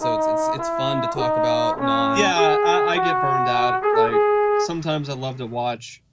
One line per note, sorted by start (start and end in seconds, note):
0.00 0.58 D#4
0.58 1.16 E4
1.18 1.77 D#4
1.77 2.35 C#4
2.35 2.93 G#4
2.95 3.82 F#4
3.82 3.93 G#4
3.93 4.08 A4
4.11 4.69 G#4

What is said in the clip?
So it's it's it's fun to talk about non. Yeah, I, I get burned out. Like sometimes I love to watch